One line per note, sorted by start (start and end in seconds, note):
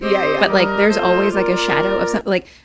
0.01 0.45 C4
0.01 0.90 G4
0.01 0.46 C5
0.01 1.31 D#5
0.47 0.86 G3
0.47 0.88 A#4
0.86 1.31 A3
0.86 2.21 F4
0.86 1.33 C5
1.31 2.21 A#3
1.31 2.21 A#4
1.31 2.20 D5